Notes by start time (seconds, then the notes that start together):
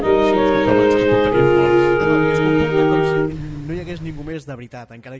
0.00 G3 D#4 A#4 D#5
0.35 C#5
0.66 G#3 C5
1.03 G#4
1.32 C#3 F4 A#4
2.00 D#3 D#4
2.67 G4